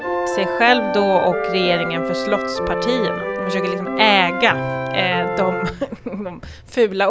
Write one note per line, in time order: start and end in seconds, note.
0.00 0.30 F4
0.00 0.64 F4
0.00 0.63 C5
0.00 0.64 A5
0.30 0.62 E4
0.63 0.96 B3
0.63 1.29 D4
0.63 1.91 D5
0.63 1.29 G5
0.97 1.29 G3
1.29 1.61 A3
1.29 2.54 G4
1.29 1.94 F5
1.63 1.91 B3
1.91 2.55 C4
1.91 3.19 C5
1.91 2.55 E5
2.54 3.20 F3
2.54 3.18 A4
2.54 3.83 D5
3.19 3.84 G3
3.19 4.15 G4
3.19 3.83 B4
3.83 4.48 C4
3.83 5.74 C5
3.83 4.15 E5
4.15 4.48 F4
4.15 4.46 F5
4.46 5.11 C3
4.46 5.10 E4
4.46 5.10 G5
5.10 5.75 F3
5.10 5.74 A4
5.10 5.74 F5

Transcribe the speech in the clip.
sig själv då och regeringen för slottspartierna. De försöker liksom äga eh, de, de fula